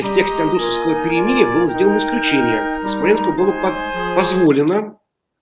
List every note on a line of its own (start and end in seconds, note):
0.00 0.28 G3
0.00 0.56 G4
0.00 1.13 D#5
0.00 0.57 A#5
0.28 0.56 G#3
0.57 1.70 A#3
0.57 0.85 F4
0.57 1.67 G#5
0.85 1.13 D#4
1.14 1.69 F4
1.14 1.67 D5
1.67 2.23 D#3
1.67 3.92 D#4
1.67 3.35 A#4
1.67 2.79 G5
2.23 2.80 D#4
2.82 3.35 G3
2.82 3.37 A#5
3.35 3.91 G#3
3.35 4.46 C5
3.35 4.46 G#5
3.92 4.46 F3
3.92 4.46 G#4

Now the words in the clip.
в тексте Андрусовского перемирия было сделано исключение. И Смоленску было под, позволено